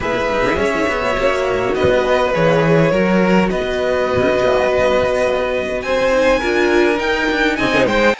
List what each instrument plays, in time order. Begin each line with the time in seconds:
0.00 cello E4, viola G#4, violin B4 E5
0.32 cello D#4
0.56 cello C#4, violin C#5
0.87 cello B3
1.17 cello A#3, viola F#4
1.75 cello B3, violin B4 D#5
2.33 cello E3, viola G#4, violin C#5
2.91 cello F#3, viola F#4, violin A#4
3.50 cello B3, violin B4 D#5
5.82 cello C4, violin C5 G#5
6.11 viola D#4
6.39 cello D4, viola F4, violin A#4
6.95 viola D#4, cello D#4, violin G5
7.31 cello D4
7.55 cello C4, violin D#5 G#5
7.85 cello G#3, violin C5 G5